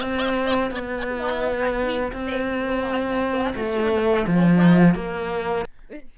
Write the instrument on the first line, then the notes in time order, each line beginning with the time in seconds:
cello
0.00 C4
0.71 B3
2.12 C4
3.55 A3
4.27 F3
4.95 A#3